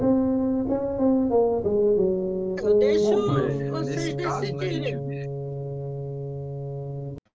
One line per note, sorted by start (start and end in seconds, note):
0.00 0.65 C4
0.68 0.98 C#4
0.98 1.30 C4
1.30 1.63 A#3
1.64 1.96 G#3
1.96 2.61 F#3
2.61 3.27 G#3
3.27 7.18 C#3